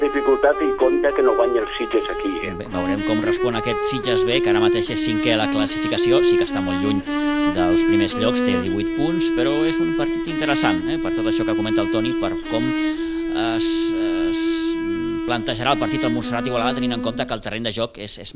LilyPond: \new Staff \with { instrumentName = "viola" } { \time 4/4 \tempo 4 = 111 gis'4 g'8 f'8 g'4 gis'4~ | gis'4 cis'8 dis'8 f'16 fis'16 gis'4 fis'8 | f'4 dis'4 cis'8 dis'8 f'4 | cis'4 d'4 e'4 b4 |
e'2. dis'4 | e'2. dis'4 | e'1~ | e'4 dis'4 b2 | }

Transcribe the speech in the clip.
dificultat i compta que no guanya el Sitges aquí. Eh? Bé, veurem com respon aquest Sitges B, que ara mateix és cinquè a la classificació, sí que està molt lluny dels primers llocs, té 18 punts, però és un partit interessant, eh? per tot això que comenta el Toni, per com es, es plantejarà el partit al Montserrat Igualada tenint en compte que el terreny de joc és, és